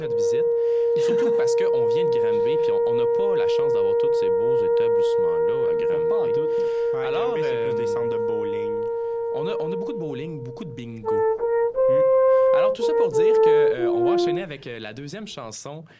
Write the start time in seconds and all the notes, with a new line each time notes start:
0.00 A#4
11.03 A4
11.39 A#4
11.74 C5
12.79 A#4
13.12 A4
13.77 F4